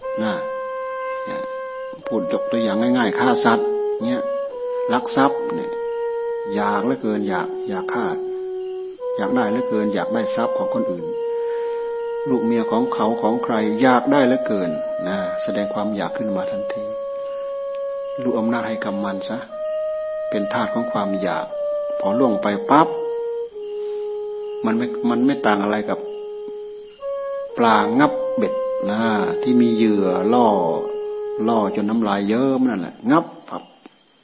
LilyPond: \new Staff \with { instrumentName = "horn" } { \time 4/4 \tempo 4 = 60 c''2 cis''4 gis'4 | cis''8 b'8 ais'2 fis'4~ | fis'4 b'4 c''4 ais'4~ | ais'2 dis''2 |
cis''2.~ cis''8 dis''8~ | dis''4. d''4 ais'4 gis'8~ | gis'2. cis''8 ais'8 | c''4 gis'2. | }